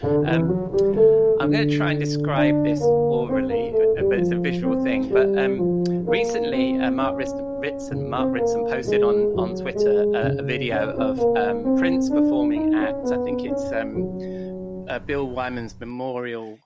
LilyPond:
\new Staff \with { instrumentName = "tuba" } { \time 4/4 \tempo 4 = 129 d8 e8 fis8 g8 a4 d4~ | d4 d'4 ais4 c'8 ais8 | a8 g8 f4 c'4 g4 | f4 ais4 c'4 cis'4~ |
cis'4 cis8 c'8 ais4 gis4 | fis4 gis4 cis4 cis'8 c'8 | ais4 c'4 d'4 dis'8 cis'8 | b4 cis'4 fis2 | }